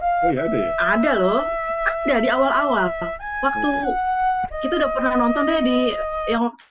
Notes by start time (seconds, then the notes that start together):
0.00 F5
0.35 E5
3.19 G#5
3.82 F#5
4.50 D#5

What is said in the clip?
Oh ya ada ya. Ada loh. Ada di awal-awal. Waktu kita udah pernah nonton deh di yang